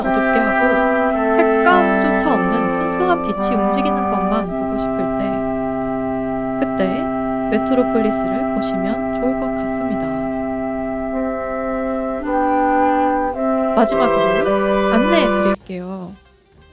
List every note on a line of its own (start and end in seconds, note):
0.00 3.33 C4
0.00 0.57 C4
0.00 1.13 G4
0.00 2.23 E5
0.57 1.12 B3
1.13 1.69 A3
1.13 3.35 A4
1.69 2.24 G3
2.23 3.35 F3
2.23 4.46 D5
3.34 4.46 G3
3.34 4.45 B3
3.34 13.89 G4
4.46 11.11 C3
4.46 12.19 C4
4.46 12.25 E5
11.11 12.22 C4
12.19 13.33 B3
12.19 13.30 D4
12.26 13.33 G5
13.33 13.89 C4
13.33 14.44 E5
13.89 14.45 E3
13.89 15.00 G4
13.89 14.44 C5
14.44 15.55 G3
14.44 15.55 B4
14.44 15.55 D5
15.03 15.55 F4